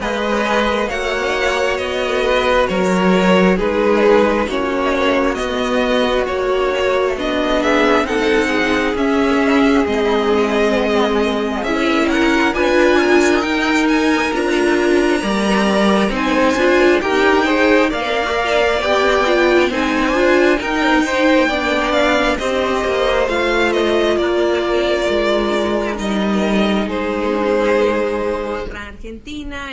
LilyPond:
<<
  \new Staff \with { instrumentName = "violin" } { \time 4/4 \tempo 4 = 67 dis''4 fis''4 dis''4 cis''4 | b'4 cis''4 dis''4 cis''4 | dis''8 e''8 fis''4 e''4 dis''4~ | dis''4 e''8 fis''8 gis''4 g''8 gis''8 |
ais''2 gis''4 g''4 | f''4 g''4 gis''4 g''4~ | g''8 f''8 dis''4 f''8 dis''8 d''4~ | d''4 dis''4 c''2 | }
  \new Staff \with { instrumentName = "violin" } { \time 4/4 b'4 cis''4. b'8 ais'4 | gis'4 fis'2.~ | fis'8 gis'8 a'8 gis'2~ gis'8~ | gis'4. ais'8 b'8 ais'4.~ |
ais'4 d''4 c''4 ais'8 c''8 | d''2 c''4 ais'8 c''8 | d''4 c''2 ais'4~ | ais'2 gis'2 | }
  \new Staff \with { instrumentName = "viola" } { \time 4/4 gis'4 fis'2. | dis'4 cis'4 b4 fis'4 | d'4 dis'4 cis'4 c'4~ | c'4 e'4 f'4 dis'4 |
f'4 ais'4 dis'8 f'8 g'8 gis'8 | ais'4 g'8 f'8 dis'8 f'8 dis'4 | d'4 g'4 f'2~ | f'4 dis'2. | }
  \new Staff \with { instrumentName = "cello" } { \time 4/4 gis4 ais4 b4 fis4 | gis4 ais4 b4 ais4 | b4 c'4 cis'4 gis4~ | gis4 cis'4 d'4 dis'4 |
d'4 g4 c'8 d'8 dis'4 | ais4 b4 c'8 d'8 dis'4 | b4 c'8 ais8 a4 ais4 | gis4 g4 gis2 | }
>>